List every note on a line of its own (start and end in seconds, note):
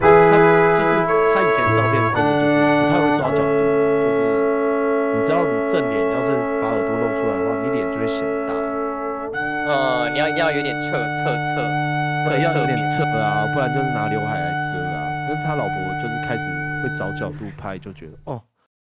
0.00 1.06 E3
0.00 2.13 E4
0.00 1.07 G#4
0.00 1.07 B4
1.06 1.60 A3
1.06 17.29 A4
1.06 2.15 C#5
1.65 2.13 A2
2.13 3.21 D3
2.13 3.21 D4
2.13 3.23 F#5
3.23 9.32 A3
3.23 9.32 C#4
3.23 9.31 E5
9.32 17.30 D3
9.32 17.29 D4
9.32 17.30 F#5